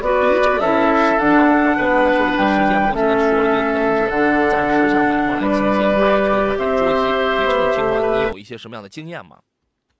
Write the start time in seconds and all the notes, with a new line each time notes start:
0.00 B3 F#4 B4 D5
0.59 C#4 E4 A4 E5
1.18 D4 F#5
1.76 B3 B4
2.36 G3 G5
2.90 A3 C#4 A4 E5
4.09 D3 D4 F#5
5.39 G3 B4 D5
5.96 G4
6.57 C4 C5 E5
7.44 B3
7.75 A3
8.01 B4